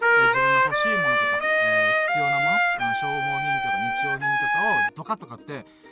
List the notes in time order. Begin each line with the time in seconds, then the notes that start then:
0.01 A#4
0.33 C5
0.70 D5
1.40 D#5
2.07 F5
2.79 G5
4.20 G#5